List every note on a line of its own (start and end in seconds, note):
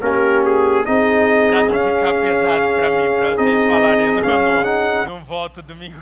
0.00 0.85 A#3
0.00 0.85 C#4
0.00 0.86 G4
0.00 0.42 A#4
0.44 0.85 G#4
0.85 1.68 C4
0.85 1.69 D#4
0.85 5.08 G#4
0.85 1.70 D#5
1.68 3.37 C#4
1.68 3.36 C#4
1.68 3.37 F5
3.36 4.22 C4
3.36 4.20 D#4
3.36 4.22 D#5
4.22 5.08 C#4
4.22 4.63 C#4
4.22 4.64 F5
4.63 5.05 D#4
4.63 5.06 F#5